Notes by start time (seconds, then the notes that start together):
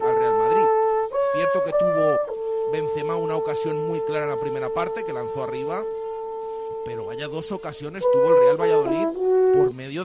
0.00 A4
1.11 C#5
1.71 D5
2.28 A4
8.01 B4
8.58 A4
8.85 E4
9.14 F#4